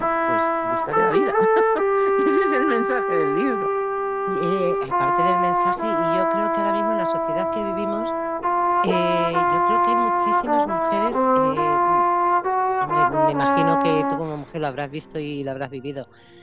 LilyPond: \new Staff \with { instrumentName = "trombone" } { \time 4/4 \tempo 4 = 135 e'2 a'8 g'8 a'4 | g'1~ | g'2. f'4~ | f'4 e'2.~ |
e'2. f'4 | e'4 f'2~ f'8 d'8 | e'4 c'4 f'2 | fis'4 f'8 dis'8 cis'2 | }